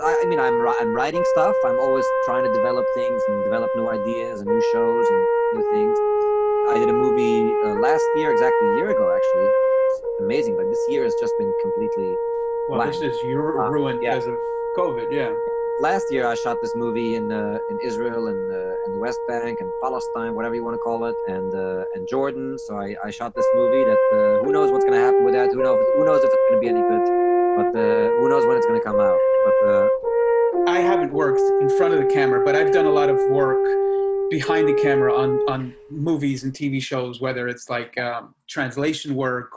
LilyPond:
\new Staff \with { instrumentName = "horn" } { \time 4/4 \tempo 4 = 54 ais'4 c''2. | ais'4 gis'2 ais'4 | c''4 ais'2.~ | ais'1~ |
ais'1~ | ais'4 c''4 g'4 c''4 | f'4 ais'4 c''4 ais'8 f'8 | g'2. gis'4 | }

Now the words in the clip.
I, I mean, I'm I'm writing stuff. I'm always trying to develop things and develop new ideas and new shows and new things. I did a movie uh, last year, exactly a year ago, actually. It's amazing. Like this year has just been completely. well Blank. this is you're Uh, ruined yeah. because of covid yeah Last year, I shot this movie in uh, in Israel and uh, and the West Bank and Palestine, whatever you want to call it, and uh, and Jordan. So I, I shot this movie. That uh, who knows what's going to happen with that? Who knows? Who knows if it's going to be any good? But uh, who knows when it's going to come out? But uh, i haven't worked in front of the camera but i've done a lot of work behind the camera on on movies and tv shows whether it's like um, translation work